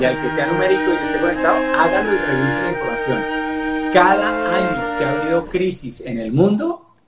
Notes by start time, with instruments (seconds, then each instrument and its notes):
0.00 cello D#3 D#4, violin A#4, clarinet G5
0.69 cello D#4
1.01 cello D4
1.33 cello C4, violin C5, clarinet G#5
2.04 cello D4 F4, violin A#4
2.71 cello D#4, clarinet G5
4.06 cello A3, violin C5, clarinet F5
4.75 cello A#3 D4, violin A#4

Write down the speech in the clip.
Y al que sea numérico y esté conectado, hágalo y revise la información. Cada año que ha habido crisis en el mundo,